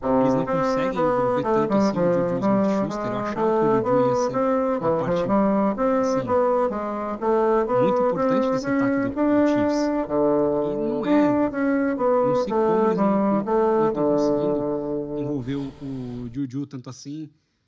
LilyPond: \new Staff \with { instrumentName = "bassoon" } { \time 4/4 \tempo 4 = 125 c4 c'4 b4 a8 g8 | f4 g4 gis4 a4 | b4 c'4 e8 f8 g4 | c'4 b4 gis4 a4 |
b4 c'4 cis'4 d'4~ | d'4 d2 d'4 | cis'4 b4 a4 g4 | a4 d2. | }